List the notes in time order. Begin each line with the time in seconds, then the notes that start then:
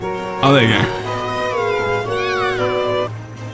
0.00 F#3 F#4 A#4 C#5
1.02 B3 B4 D#5
1.50 A#3 G#4 F5
1.79 G#3
2.03 A#3 F#4 C#5 F#5
2.58 B3 B4 D5